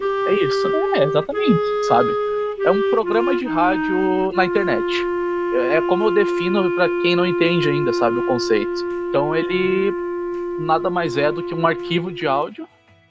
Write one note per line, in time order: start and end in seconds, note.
0.00 1.27 G4
1.31 2.57 G#4
2.57 3.00 G4
3.02 3.41 F4
3.41 4.27 D#4
4.31 12.42 F4